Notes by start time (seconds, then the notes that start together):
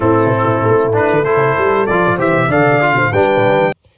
0.00 A2 C4 E4 A4
0.63 A3
0.93 D4 B4
1.24 E4 A4 C5
1.57 G3
1.86 F3 F4 D5
2.16 E3 G4 C5 E5
2.47 D3 A4 D5 F5
2.81 F4
2.95 C5
3.11 G3 D4 B4 G5